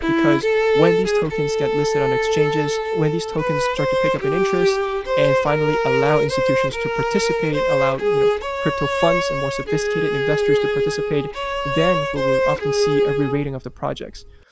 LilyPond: \new Staff \with { instrumentName = "violin" } { \time 4/4 \tempo 4 = 143 e'4 a'4. gis'8 a'4~ | a'1 | b'4 c''4 g'2 | c''4 ais'2 c''4 |
ais'2 c''4 gis'4 | cis''2. gis'4~ | gis'2. cis''4~ | cis''4 c''4 gis'2 | }